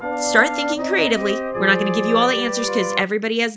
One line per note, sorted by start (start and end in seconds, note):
0.00 0.76 B3
0.00 0.77 D4
0.00 1.16 D5
0.00 0.76 F5
0.76 1.52 C4
0.76 1.15 D#4
0.76 1.53 D#5
1.16 1.54 G4
1.16 2.28 C5
1.53 2.28 F3
1.53 2.27 G#4
1.53 3.04 D5
2.27 3.04 G3
2.27 2.65 G4
2.27 3.04 B4
2.65 3.03 F4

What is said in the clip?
start thinking creatively we're not going to give you all the answers because everybody has